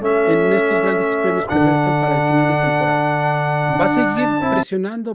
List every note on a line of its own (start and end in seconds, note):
0.00 1.46 A3
0.00 1.47 C#4
0.00 4.63 A4
0.00 1.49 E5
1.49 3.71 D3
1.49 4.40 D4
1.49 4.16 F#5
3.72 4.40 D4
4.16 4.63 A5
4.40 4.63 C4
4.40 4.63 E4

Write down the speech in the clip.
en estos grandes premios que restan para el final de temporada? ¿Va a seguir presionando?